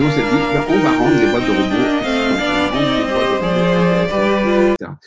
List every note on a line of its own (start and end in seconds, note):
0.00 0.69 A#3
0.00 0.66 D4
0.00 1.36 A#4
0.00 0.68 F5
0.66 1.00 D#4
0.66 1.02 D#4
0.66 2.02 G5
1.02 1.36 D4
1.02 1.36 F4
1.37 1.71 C4
1.37 1.69 D#4
1.37 2.39 D#5
1.69 2.05 A#3
1.69 2.02 D4
2.02 2.39 A3
2.02 2.36 C4
2.02 2.70 F5
2.38 2.73 B3
2.38 2.72 D4
2.38 3.05 D5
2.73 3.40 C4
2.73 3.07 D#4
2.73 3.41 D#5
3.05 3.41 G4
3.05 4.07 C5
3.40 4.08 F3
3.40 4.09 G#4
3.40 4.76 D5
4.09 4.76 G3
4.09 4.44 G4
4.09 4.76 B4
4.44 4.76 F4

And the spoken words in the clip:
on s'est dit, ben, on va rendre les voix de robots excitantes, on va rendre les voix de robots intéressantes, etc.